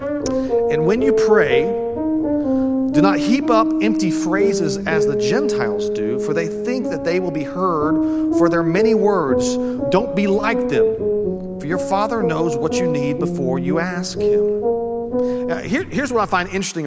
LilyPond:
\new Staff \with { instrumentName = "tuba" } { \time 4/4 \tempo 4 = 123 d'8 c'8 ais4 a4 ais4 | dis'8 d'8 c'4 d'4 dis'4~ | dis'4 g4 gis2~ | gis2 cis'2 |
dis'4 e'4 a4 b4 | cis'4. b8 a8 gis8 fis4 | cis'4 ais4 b4 f4 | fis4 gis4 ais4 b4 | }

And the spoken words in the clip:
And when you pray, do not heap up empty phrases as the Gentiles do, for they think that they will be heard for their many words. Don't be like them, for your Father knows what you need before you ask Him. Uh, here, here's what I find interesting